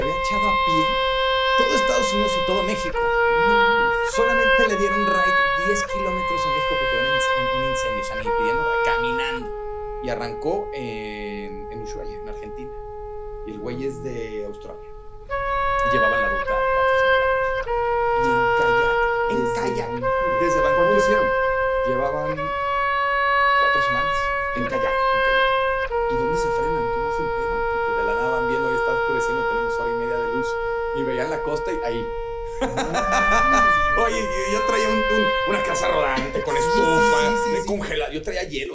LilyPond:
\new Staff \with { instrumentName = "oboe" } { \time 4/4 \tempo 4 = 51 c''2~ c''8 ais'4 c''8 | cis''4 c''2 ais'4 | gis'1~ | gis'4 cis''4 c''4 ais'4~ |
ais'4 c''2 cis''4~ | cis''4 c''4 ais'2~ | ais'1 | d''4 c''2 ais'4 | }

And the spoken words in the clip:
había echado a pie todo Estados Unidos y todo México. No mames. Solamente le dieron ride 10 kilómetros en México porque había un, un- incendio, o sea, ni pidiendo caminando. Y arrancó en, en Ushuaia, en Argentina. Y el güey es de Australia. Llevaban la ruta cuatro o cinco años. Y en kayak. En desde kayak, Vancouver. Desde Vancouver. ¿Cuánto hicieron? Llevaban cuatro semanas. En creo, kayak. En kayak. ¿Y dónde se frenan? ¿Cómo es el pedo? Ah, pues de la nada van viendo, hoy está oscureciendo, tenemos hora y media de luz. Y veían la costa y ahí. No. Oye, yo, yo traía un, un- una casa rodante con Sí, estufa, sí, sí, sí, eh, sí. congelada. Yo traía hielo,